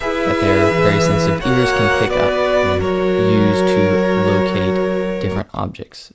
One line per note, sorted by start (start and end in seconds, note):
0.00 0.70 E4
0.00 1.40 G#4
0.00 1.40 B4
0.00 1.38 E5
0.70 1.40 E3
1.40 2.08 A#3
1.40 5.39 F#4
1.40 2.10 C#5
1.40 2.09 F#5
2.08 2.77 B3
2.08 2.79 B4
2.08 2.79 D5
2.79 5.39 F#3
2.79 5.39 A#4
2.79 5.39 C#5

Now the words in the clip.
that their very sensitive ears can pick up and use to locate different objects.